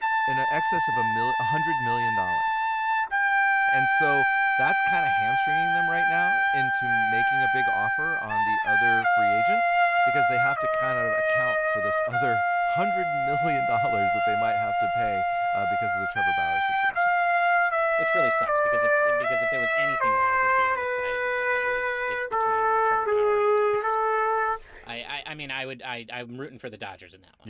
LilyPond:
\new Staff \with { instrumentName = "trumpet" } { \time 4/4 \tempo 4 = 78 a''1 | g''1~ | g''2~ g''8. a''8 g''8 f''16~ | f''4.~ f''16 dis''2 f''16~ |
f''1~ | f''4 g''4 f''4 e''4 | d''4 e''4 c''4 b'4~ | b'4 a'4 gis'4 a'4 | }